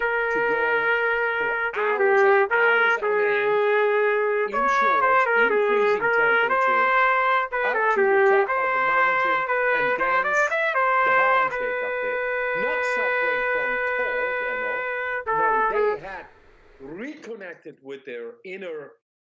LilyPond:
\new Staff \with { instrumentName = "trumpet" } { \time 4/4 \tempo 4 = 120 ais'2.~ ais'8 gis'8 | g'4 ais'4 gis'2~ | gis'4 cis''4 c''8 ais'8 gis'4 | ais'4 c''2 b'8 a'8 |
g'4 c''2 b'4 | c''8 d''8 e''8 c''4. b'4~ | b'1~ | b'2~ b'8 a'4 gis'8 | }